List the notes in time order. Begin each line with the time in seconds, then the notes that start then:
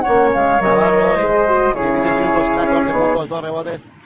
0.00 C#4 C#5 F#5
0.07 A#3
0.33 G#3 F5
0.59 F#3 A#4 D#5
1.15 G#3 G#4 C5
1.47 F#4
1.74 C#3 E4 G#4 C#5
2.62 C#4
2.89 B3 D#4